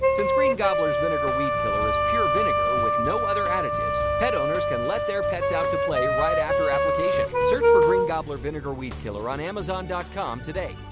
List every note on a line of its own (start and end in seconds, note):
0.00 0.55 C5
0.61 5.38 D5
5.38 5.92 C#5
5.92 6.46 D#5
6.46 7.28 C#5
7.31 7.58 B4
7.58 8.13 A#4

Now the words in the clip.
Since Green Gobbler's Vinegar Weed Killer is pure vinegar with no other additives, pet owners can let their pets out to play right after application. Search for Green Gobbler Vinegar Weed Killer on Amazon.com today.